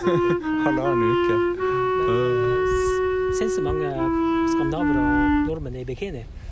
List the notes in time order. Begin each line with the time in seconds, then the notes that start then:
0.00 F4
0.39 D#4
0.81 F4
1.56 F#4
3.94 E4
4.74 D4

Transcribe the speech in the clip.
halvannen uke. Men uh, sinnssykt mange skandinaver og nordmenn i bikini.